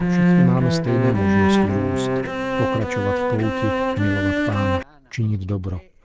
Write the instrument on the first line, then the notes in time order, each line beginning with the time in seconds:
cello
0.00 F3
0.60 E3
0.86 C3
1.14 G3
1.67 C3
2.25 C4
2.81 B3
3.42 C4
3.97 D4
4.53 C4